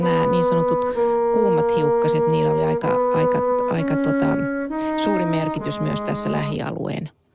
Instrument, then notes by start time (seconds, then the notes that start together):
bassoon
0.00 B3
0.94 A#3
2.80 B3
3.76 C#4
4.69 D#4
5.59 G#3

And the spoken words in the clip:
nämä niin sanotut kuumat hiukkaset, niillä oli aika, aika, aika tota, suuri merkitys myös tässä lähialueen